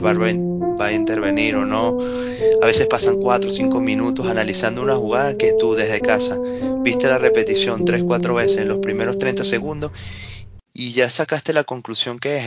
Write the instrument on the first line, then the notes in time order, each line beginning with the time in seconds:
tuba
0.00 F3
0.60 F4
0.91 E4
1.21 D4
1.50 C4
1.78 B3
2.39 A3
3.00 G3
3.58 C4
4.21 F#3
4.79 G#3
5.38 A3
5.99 B3
6.61 C4
6.89 B3
7.19 A3
7.46 G3
7.78 F3
8.39 G3